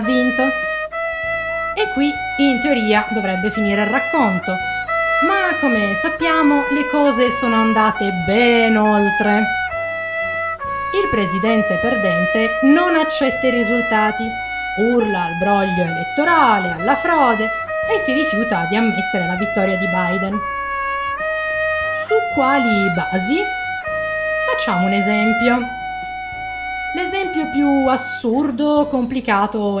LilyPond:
\new Staff \with { instrumentName = "trumpet" } { \time 4/4 \tempo 4 = 68 dis''4 e''4 fis''2 | e''4 fis''8 e''8 dis''4 b'4 | cis''4 fis''4 gis''8 fis''8 e''4 | cis''4 dis''2 e''4 |
fis''4 gis''4 fis''4 e''4 | dis''4 fis''4 e''4 cis''4 | dis''4 f''4 fis''4 dis''4 | f''4 fis''2. | }